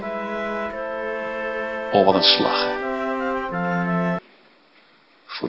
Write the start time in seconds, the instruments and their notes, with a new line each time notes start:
0.00 cello G#3, trombone E4, trumpet B4, clarinet E5
0.71 cello A3, trumpet A4, clarinet C5
2.09 cello B3, trombone D4, trumpet G4, clarinet D5
2.79 cello C4, trombone C4, clarinet E5
3.18 clarinet F5
3.32 clarinet G5
3.51 cello F3, trumpet A4, clarinet F5
3.85 clarinet E5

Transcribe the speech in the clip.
Oh, wat een slag? Voor